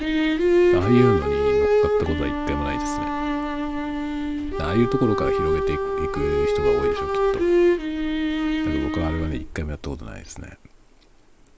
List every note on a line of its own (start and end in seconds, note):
0.00 0.38 D#4
0.38 0.80 F4
0.82 1.21 G4
1.21 2.03 G#4
2.05 4.52 D4
4.52 6.14 G4
6.14 6.96 G#4
6.96 7.37 G4
7.39 7.78 F4
7.78 9.42 D#4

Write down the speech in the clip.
ああいうのに乗っかったことは一回もないですね。ああいうところから広げていく人が多いでしょう、きっと。だけど僕はあれはね、一回もやったことないですね。